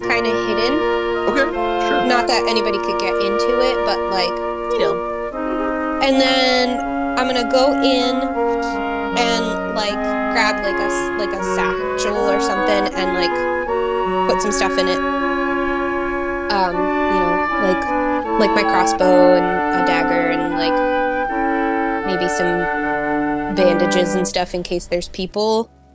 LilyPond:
<<
  \new Staff \with { instrumentName = "flute" } { \time 4/4 \tempo 4 = 79 d''4. dis''8 f''4 d''4~ | d''2. dis''4 | f''1 | dis''2 cis''2 |
fis''4 gis''4 ais''4 gis''4~ | gis''2 a''4 gis''4 | a''8 g''8 fis''2 g''4~ | g''4 fis''2 b'4 | }
  \new Staff \with { instrumentName = "oboe" } { \time 4/4 ais'2 c''4 ais'4~ | ais'2. gis'4~ | gis'2. ais'4~ | ais'4 gis'2 ais'8 b'8 |
cis''4 gis'4 cis''2~ | cis''2 d''2 | cis''4 a'2 b'4 | a'2. g'4 | }
  \new Staff \with { instrumentName = "clarinet" } { \time 4/4 f'1~ | f'2. dis'4 | cis'1~ | cis'4 c'4 f'4 fis'4 |
cis'8 dis'8 f'4 fis'2 | f'2 fis'4 e'8 d'8 | e'4 d'2. | e'4 d'2. | }
  \new Staff \with { instrumentName = "bassoon" } { \time 4/4 ais,4 ais4 a4 ais4~ | ais2. c'4 | cis'4 cis4 cis'8 c'8 ais8 gis8 | fis4 gis4 cis4 fis8 gis8 |
ais8 b8 cis'8 b8 ais8 fis8 cis'4~ | cis'2 d'4 cis'8 b8 | a4 d'4 c'4 b4 | cis'4 d'4 d4 g4 | }
>>